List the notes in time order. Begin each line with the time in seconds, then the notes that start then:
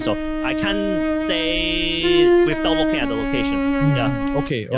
0.00 D#4
2.02 F4
2.50 D#4
3.00 C#4